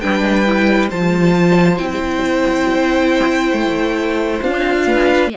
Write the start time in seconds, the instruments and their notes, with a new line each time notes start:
0.00 cello G3, viola D4, violin B4 G5
0.45 viola E4
0.89 cello F3, viola F4, violin C5 A5
1.77 cello C4, viola E4, violin G5
3.52 cello A3
4.42 cello D4, viola F4, violin F5
4.87 violin B4